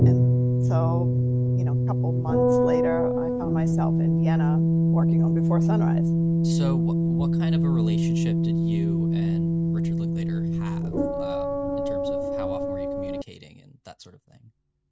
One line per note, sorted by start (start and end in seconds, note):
0.00 2.28 B2
2.28 3.42 B3
3.42 10.92 E3
10.96 13.22 C#4